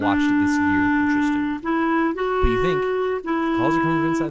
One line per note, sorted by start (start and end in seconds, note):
0.00 1.60 D4
1.63 2.14 E4
2.14 3.21 F#4
3.24 4.29 E4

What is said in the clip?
watched it this year. Interesting. But you think if the calls are coming from inside